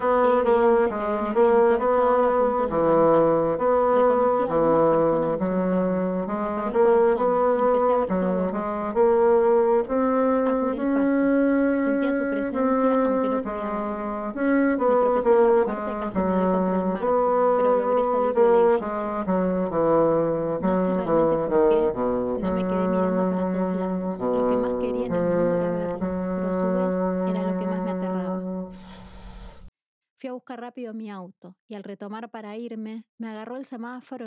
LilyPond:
\new Staff \with { instrumentName = "bassoon" } { \time 4/4 \tempo 4 = 67 b8 ais8 gis8 ais8 b4 e4 | b4 e4 fis4 gis8 ais8 | b4 fis8 gis8 ais4 c'4 | cis'2 c'4 gis4 |
cis'8 b8 ais8 gis8 fis4 b4~ | b8 ais8 gis8 fis8 e4 fis8 e8 | dis8 b,8 fis2 b,4 | f4 fis2. | }